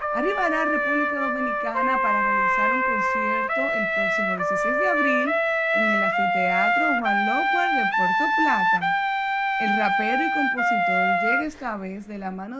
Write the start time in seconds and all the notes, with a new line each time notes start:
0.00 D5
1.74 C5
3.49 E5
4.38 D5
5.26 E5
6.12 F5
7.04 G5
7.91 A5
8.81 G5
10.57 F5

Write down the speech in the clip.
arribará a República Dominicana para realizar un concierto el próximo 16 de abril en el anfiteatro Juan Locuar de Puerto Plata. El rapero y compositor llega esta vez de la mano